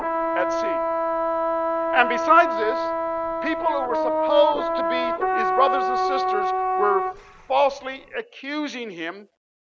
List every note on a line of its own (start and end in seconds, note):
0.00 3.90 E4
3.90 4.55 D#4
4.56 5.20 E4
5.20 7.16 F#4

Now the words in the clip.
at sea. And besides this, people who were supposed to be his brothers and sisters were falsely accusing him.